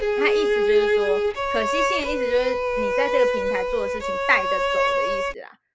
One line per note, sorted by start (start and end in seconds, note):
0.00 1.33 G#4
1.35 2.02 C#5
2.03 4.00 B4
4.00 5.33 C#5